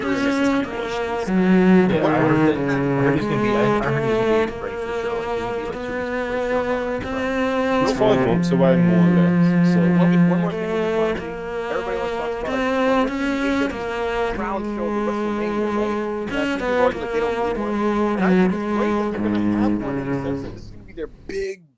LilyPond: \new Staff \with { instrumentName = "cello" } { \time 4/4 \tempo 4 = 94 cis'4 ais4 fis4 dis4 | cis4 gis4 a4 ais4~ | ais4 b2 c'4~ | c'8 c8 f2.~ |
f8 a4 ais2 c'8~ | c'8 cis'4 ais4 gis4.~ | gis4. cis'8 b8 ais4 gis8~ | gis8 fis8 gis4 gis,4 cis4 | }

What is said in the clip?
it was great. just a G1. separation. So Yeah, What- I heard that. Um, I heard he's gonna be. I, I heard he's gonna be ready for the show. Like he's gonna be like two weeks before the show and all that. So. right. It's five one more- months away, more or less. So One, one more thing, real quick, Monty. Everybody always talks about like what, what's going to be AEW's crown show, the WrestleMania, right? And I've seen people argue like they don't need one, and I think it's great that they're going to have one in the sense that this is going to be their big,